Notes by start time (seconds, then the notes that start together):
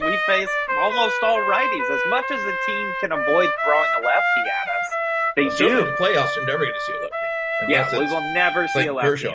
0.00 D#5
0.45 D5
0.68 C5
0.89 B4
1.34 C5
1.78 B4
2.21 C5
3.14 D5
3.57 E5
4.02 F5
4.44 G5
4.66 F5
4.90 E5
5.38 D5
7.11 E5
7.98 G5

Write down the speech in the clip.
We face almost all righties. As much as the team can avoid throwing a lefty at us, they well, do. In the playoffs, you're never going to see a lefty. Yeah, we will never see a lefty Kershaw.